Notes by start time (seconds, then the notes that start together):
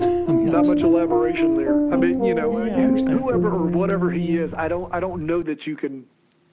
0.00 F4
0.26 E4
0.52 D4
0.80 E4
1.09 F4
1.36 E4
1.66 D4
1.91 C4
2.19 A#3
2.74 C4
3.31 F3